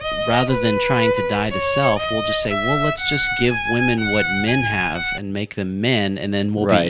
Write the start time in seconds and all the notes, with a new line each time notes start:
0.00 D#5
0.48 B4
1.50 C#5
1.96 D#5
2.49 E5
2.97 F#5
3.49 G#5
3.97 F#5
4.47 G#5
4.94 F#5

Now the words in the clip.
rather than trying to die to self we'll just say well let's just give women what men have and make them men and then we'll Right.